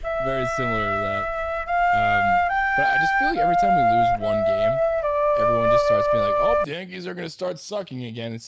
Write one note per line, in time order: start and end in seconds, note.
0.03 1.66 E5
1.66 2.49 F5
2.49 3.32 G5
3.34 4.18 F5
4.19 5.02 E5
5.02 6.64 D5